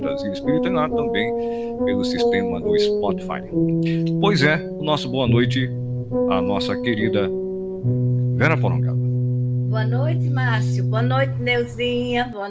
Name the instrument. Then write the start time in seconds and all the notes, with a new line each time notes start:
tuba
0.00 C#4
0.44 B3
0.91 A#3
1.78 B3
2.16 A#3
2.62 G#3
3.05 F#3
3.52 E3
4.37 F#3
5.25 B2
6.11 B3
6.99 F#3
7.83 B2